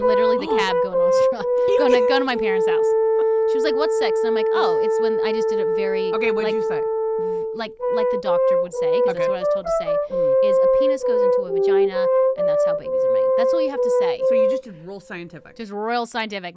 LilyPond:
\new Staff \with { instrumentName = "horn" } { \time 4/4 \tempo 4 = 131 b'4 a'8 b'8 c''4 b'4~ | b'4 a'2.~ | a'1~ | a'1~ |
a'4 b'4 c''4 b'4 | c''8 d''8 e''8 d''8 c''2 | b'4 g'4 c''4 d''4 | c''2 b'4 c''4 | }